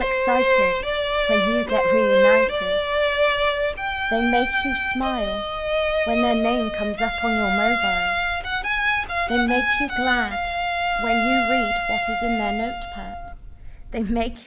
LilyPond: \new Staff \with { instrumentName = "violin" } { \time 4/4 \tempo 4 = 144 c''2 d''2 | c''2 d''2~ | d''4 g''2. | dis''1~ |
dis''8. f''2.~ f''16~ | f''16 fis''8 gis''4 f''8 fis''8 gis''4 fis''16~ | fis''8. f''2.~ f''16~ | f''1 | }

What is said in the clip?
excited when you get reunited. They make you smile when their name comes up on your mobile. They make you glad when you read what is in their notepad. They make